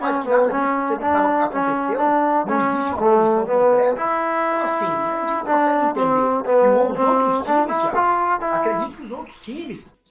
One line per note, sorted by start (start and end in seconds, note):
0.00 0.25 C#4
0.25 0.49 B3
0.50 1.00 C#4
1.01 1.50 D4
1.51 1.97 C#4
1.97 2.46 D4
2.48 2.97 C#4
2.99 3.46 A3
3.46 3.96 B3
3.96 5.45 E4
5.45 5.94 D4
5.94 6.44 C4
6.45 6.95 B3
6.95 7.44 C4
7.45 7.67 D4
7.67 7.92 E4
7.94 8.40 F4
8.40 8.90 E4